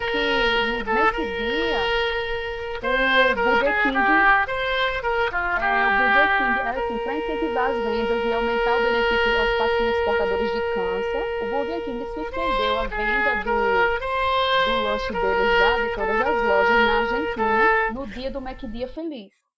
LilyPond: \new Staff \with { instrumentName = "oboe" } { \time 4/4 \tempo 4 = 107 ais'4. a'8 ais'2~ | ais'4 c''4 ais'8 gis'8 g'4 | c''4 ais'8 f'8 g'2 | ais'1~ |
ais'1~ | ais'2 c''4 gis'4 | ais'4 c''2 ais'4~ | ais'8 a'8 ais'2 a'4 | }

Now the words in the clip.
que no, nesse dia o Burger King é, o Burger King, é assim, para incentivar as vendas e aumentar o benefício aos pacientes portadores de câncer, o Burger King suspendeu a venda do, do lanche deles lá, de todas as lojas na Argentina, no dia do McDia Feliz